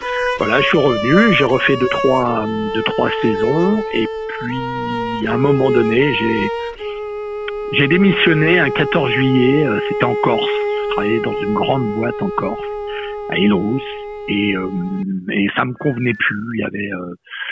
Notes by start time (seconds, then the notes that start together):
0.01 B4
0.40 C#5
0.73 D5
1.50 C#5
2.26 A4
4.48 A#4
5.26 G#4
5.98 A#4
6.78 G#4